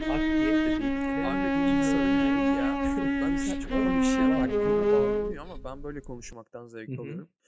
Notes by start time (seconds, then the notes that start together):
0.00 D#4
0.80 C#4
3.69 C4
4.49 G#3